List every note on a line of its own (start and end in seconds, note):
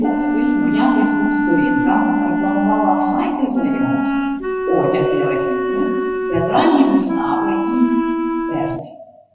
0.00 3.51 D4
3.51 4.39 C#4
4.39 7.04 F#4
7.05 8.79 E4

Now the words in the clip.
поспіль моя Фейсбук-сторінка рекламувала сайти знайомств, одяг для вихідних, театральні вистави і терці